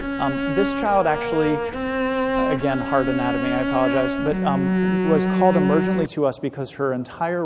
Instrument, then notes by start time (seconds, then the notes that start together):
cello
0.00 C#4
0.86 A#3
1.73 C4
2.59 C#4
4.31 F#3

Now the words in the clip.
Um, this child actually again, hard anatomy, I apologize, but um, was called emergently to us because her entire